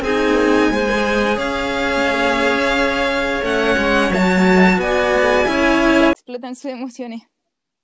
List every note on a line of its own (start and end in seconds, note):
0.00 0.68 C4
0.00 0.72 D#4
0.00 0.70 G#4
0.00 1.38 G#5
0.70 1.37 G#3
0.70 3.43 G#4
0.70 1.37 C5
1.37 3.41 C#4
1.37 4.78 C#5
1.37 3.43 F5
3.41 3.75 A3
3.41 4.11 C#4
3.41 4.12 F#5
3.77 4.09 G#3
4.09 4.77 F#3
4.09 5.45 F#4
4.09 4.79 A5
4.77 5.45 B3
4.77 5.48 D5
4.77 6.13 G#5
5.45 6.13 C#4
5.45 6.13 E4
5.45 6.13 C#5